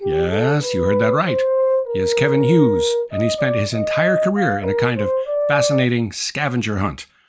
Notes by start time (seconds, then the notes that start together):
0.00 G4
0.29 A4
0.60 B4
1.24 C5
1.85 A#4
3.10 D#5
3.38 D5
3.72 D#5
4.34 F5
4.62 A#4
4.95 C5
5.25 D5